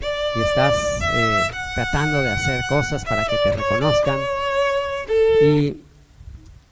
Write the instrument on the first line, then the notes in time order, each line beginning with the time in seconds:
violin
0.02 D5
1.00 E5
1.52 F#5
3.05 E5
3.28 D5
3.58 C#5
3.81 D5
4.04 C#5
5.08 A4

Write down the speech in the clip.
y estás eh, tratando de hacer cosas para que te reconozcan. Y